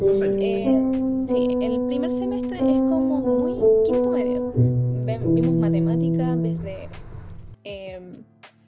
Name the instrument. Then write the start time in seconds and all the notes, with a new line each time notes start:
tuba
0.00 G3
0.64 C4
1.28 B3
2.58 C4
3.24 B3
3.60 A3
3.88 B3
4.56 B2
5.24 E3